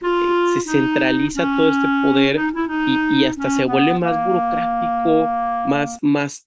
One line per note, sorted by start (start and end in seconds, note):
0.01 0.65 F4
0.65 1.31 D#4
1.34 2.34 C#4
2.34 2.51 D#4
2.53 2.67 E4
2.67 3.34 D#4
3.36 3.65 C#4
3.65 3.98 B3
4.01 5.99 A#3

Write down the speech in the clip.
eh, se centraliza todo este poder y, y, hasta se vuelve más burocrático, más, más